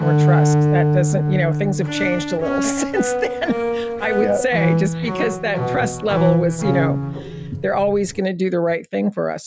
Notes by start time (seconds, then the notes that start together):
0.00 D3
1.87 D4
2.40 C#4
2.93 B3
3.47 A#3
4.00 B3
4.53 E3
5.06 F#3
5.57 B2
6.12 E3
6.62 C#3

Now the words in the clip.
more trust. That doesn't, you know, things have changed a little since then. I would yeah. say just because that trust level was, you know, they're always going to do the right thing for us.